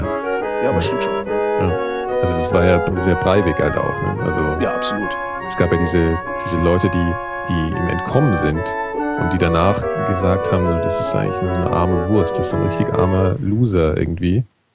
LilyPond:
<<
  \new Staff \with { instrumentName = "clarinet" } { \time 4/4 \tempo 4 = 144 gis'8 ais'8 b'4 cis''4 b'4 | cis''4 dis''4 f''4 fis''4 | gis''2 fis''4 gis''4~ | gis''4 ais''2 gis''4~ |
gis''2~ gis''8 a''4 g''8~ | g''8 a''4 fis''4 d''4 e''8~ | e''8 d''4 e''4. cis''4 | d''2. cis''4 | }
  \new Staff \with { instrumentName = "flute" } { \time 4/4 e'8 fis'8 gis'4 ais'4 gis'4 | fis'2 gis'4 ais'4 | b'8 cis''16 dis''16 cis''8 gis'8 ais'4 dis''4 | cis''1~ |
cis''2.~ cis''8 d''8~ | d''8 a'2 b'4 cis''8~ | cis''8 b'2 gis'8 fis'4~ | fis'4 e'8 fis'8 gis'4 a'4 | }
  \new Staff \with { instrumentName = "trombone" } { \time 4/4 cis'4 dis'4 e'4 dis'4 | cis'4 b2 cis'8 fis'8~ | fis'4 f'4 fis'2 | f'4 fis'2 f'4~ |
f'2~ f'8 fis'4.~ | fis'8 e'4 d'8 e'8 fis'4 g'8 | fis'4. e'4. fis'8 e'8 | d'8 cis'8 b4 e'2 | }
  \new Staff \with { instrumentName = "tuba" } { \time 4/4 cis'4 gis4 g4 gis4 | ais4 b4 gis4 fis4 | cis'4 cis4 fis4 b4 | cis'4 fis8 gis8 ais8 fis8 cis'4~ |
cis'2~ cis'8 fis4 b8~ | b8 cis'4 d'4 b4 ais8~ | ais8 b8 a8 gis4 cis'8 ais8 fis8 | b8 a8 gis8 fis8 e4 a4 | }
>>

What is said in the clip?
ja. Ja, aber ja. stimmt schon. Ja. Also das war ja sehr Breivik halt auch. Ne? Also ja, absolut. Es gab ja diese diese Leute, die die im Entkommen sind und die danach gesagt haben, so, das ist eigentlich nur so eine arme Wurst, das ist so ein richtig armer Loser irgendwie.